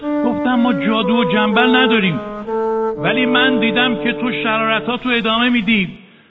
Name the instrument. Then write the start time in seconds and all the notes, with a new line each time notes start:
bassoon
0.00 D4
0.49 C#4
1.00 B3
1.49 A3
2.01 G#3
2.45 A3
2.93 D3